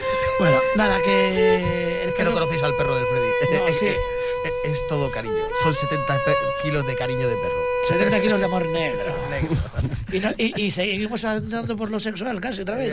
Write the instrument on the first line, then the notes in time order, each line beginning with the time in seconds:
violin
0.00 C5
0.79 B4
1.34 A4
1.61 B4
5.24 A4
5.50 B4
5.73 C#5
6.80 B4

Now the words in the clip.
Bueno, nada, que. El es que no conocéis al perro del Freddy. No, sí. es, es todo cariño. Son 70 pe- kilos de cariño de perro. 70 kilos de amor negro. Negro. Y, no- y- y seguimos andando por lo sexual casi otra vez.